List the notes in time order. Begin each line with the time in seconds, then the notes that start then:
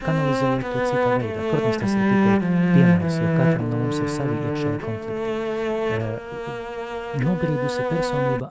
0.01 C4
0.61 B3
1.20 A3
1.82 G3
2.41 F3
3.01 E3
3.59 D3
4.81 A3
6.01 A#3
7.22 B3